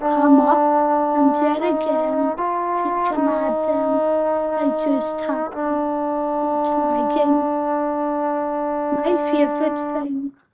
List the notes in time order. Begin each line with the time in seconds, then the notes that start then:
0.00 D4
1.58 D#4
2.36 F4
3.14 D#4
5.52 D4